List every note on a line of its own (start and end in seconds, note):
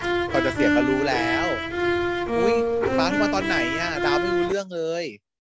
0.01 0.30 F4
0.30 0.55 E4
0.55 1.12 D4
1.14 1.71 E4
1.71 2.26 F4
2.26 2.83 A#3
2.86 3.09 C4
3.09 3.37 D4
3.40 3.94 E4
3.94 4.51 F4